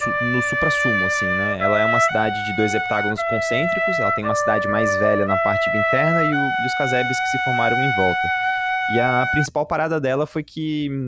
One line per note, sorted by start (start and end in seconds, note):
0.00 1.58 D5
1.59 2.08 E5
2.08 3.13 F#5
3.16 4.22 E5
4.23 5.27 D5
5.27 6.32 E5
6.32 9.46 F#5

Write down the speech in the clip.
no supra-sumo, assim, né? Ela é uma cidade de dois heptágonos concêntricos, ela tem uma cidade mais velha na parte interna e, o, e os casebres que se formaram em volta. E a principal parada dela foi que